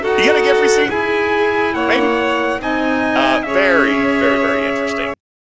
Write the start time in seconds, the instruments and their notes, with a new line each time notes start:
0.00 double bass D#4, clarinet F#4, violin A4, trumpet F#5
0.88 clarinet E4, double bass E4, violin G#4, trumpet G#5
1.74 double bass A#3, violin C#5, trumpet F#5
2.58 double bass C4, clarinet D#4, violin D#5, trumpet G#5
3.42 double bass C#4, clarinet G#4, violin C#5, trumpet E5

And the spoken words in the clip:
You got a gift receipt? Maybe. Uh, very, very, very interesting